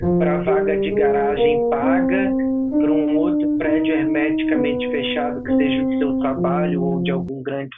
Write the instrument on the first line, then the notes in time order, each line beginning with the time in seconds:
tuba
0.01 F3
0.45 G3
0.90 G#3
1.36 A#3
1.81 C4
2.71 D4
3.63 D#4
4.53 B3
5.47 C4
6.36 F3